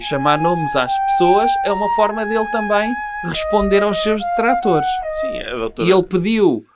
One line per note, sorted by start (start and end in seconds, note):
0.00 0.84 G#5
0.84 1.67 G5
1.67 2.09 A#5
2.09 3.33 G#5
3.33 4.17 D#5
4.19 4.60 F5
4.60 5.02 F#5
5.03 5.45 D#5